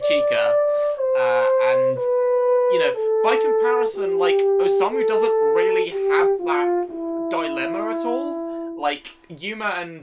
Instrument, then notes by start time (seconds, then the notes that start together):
horn
0.00 D5
0.97 C5
1.96 B4
2.94 A4
3.94 G4
4.90 A4
5.90 G4
6.38 F4
6.89 E4